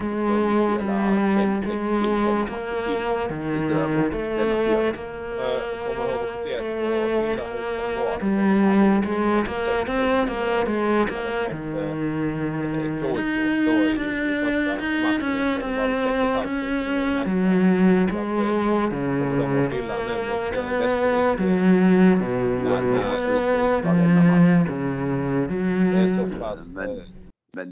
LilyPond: \new Staff \with { instrumentName = "cello" } { \time 4/4 \tempo 4 = 73 gis4 g4 gis4 ais4 | dis4 a4 ais2 | a4 ais4 g4 gis8 ais8 | c'8 ais8 gis8 ais8 dis2 |
dis'4 d'4 dis'8 cis'8 c'4 | cis'4 fis4 gis4 cis4 | ais4 b4 fis4 b,4 | b4 f4 cis4 fis4 | }